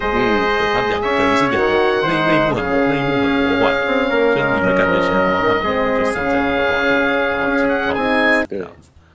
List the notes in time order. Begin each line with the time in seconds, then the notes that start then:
0.00 G#3 G#4 C5 D#5
1.01 C#4 C#5 E5
1.49 F#4 F#5
1.56 D#3
2.02 G#3 D#4 C5
2.56 C#3 C#4 G#4 F5
3.07 C#4
3.87 C4
4.09 A#3 A#4
4.37 G#3
4.60 F#3 D#5
4.86 F3
5.11 F#3
5.40 D#3
5.62 G#3 C4 G#4
6.14 C#3 C#4 F5
7.46 C#4
7.68 F#5
7.94 C4 D#4 G#5